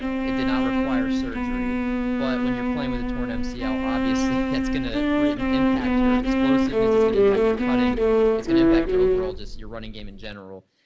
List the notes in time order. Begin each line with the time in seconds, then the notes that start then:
0.00 C4
1.33 B3
3.59 C4
4.93 D4
5.37 C4
5.82 B3
6.24 C4
6.72 A3
7.14 G3
7.35 A3
7.58 B3
7.97 A3
8.47 E3
8.87 F#3